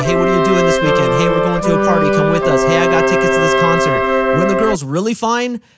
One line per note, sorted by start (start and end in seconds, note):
0.00 0.80 G4
0.00 1.62 C5
0.00 0.79 E5
0.07 0.83 C4
0.80 1.60 F3
0.80 1.59 A4
0.80 2.40 D5
1.60 2.39 G3
1.60 4.75 G4
1.60 2.40 B4
2.40 3.98 C3
2.40 4.75 C5
2.40 4.75 E5
3.99 4.75 C4